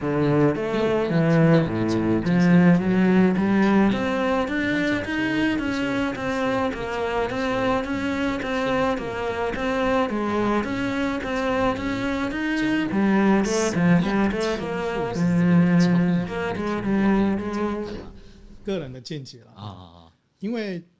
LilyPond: \new Staff \with { instrumentName = "cello" } { \time 4/4 \tempo 4 = 107 d4 a4 e4 a,4 | f4 fis4 g4 c'4 | d'4 dis'4 cis'4 c'4 | ais4 c'4 cis'4 c'4 |
ais4 c'4 gis4 cis'4 | c'4 cis'4 dis'4 g4 | a8 f8 g8 a8 ais4 f4~ | f4 ais8 gis8 g4 gis4 | }